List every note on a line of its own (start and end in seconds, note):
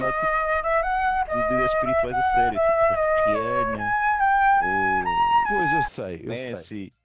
0.00 0.63 D#5
0.63 0.82 E5
0.82 1.24 F#5
1.27 1.85 D#5
1.85 2.06 E5
2.10 2.52 F#5
2.54 2.95 E5
2.95 3.34 D#5
3.34 3.76 C#5
3.78 4.20 G#5
4.20 4.61 G5
4.61 5.03 G#5
5.04 5.45 A#5
5.45 5.86 G#5